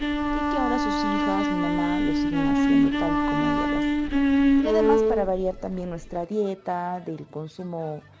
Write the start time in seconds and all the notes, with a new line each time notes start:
0.00 D4
2.32 C#4
2.91 D4
4.11 C#4
4.64 A3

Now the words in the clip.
y que ahora sus hijas, mi mamá, lo siguen haciendo tal como ella lo hacía y además para variar también nuestra dieta del consumo